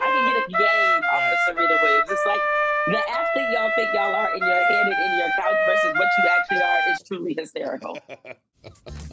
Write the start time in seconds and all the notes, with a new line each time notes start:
0.00 C5
0.53 E5
1.01 F5
1.55 E5
2.08 D5
3.12 E5
4.39 F5
4.90 G5
5.42 D#5
5.94 F5
6.48 G5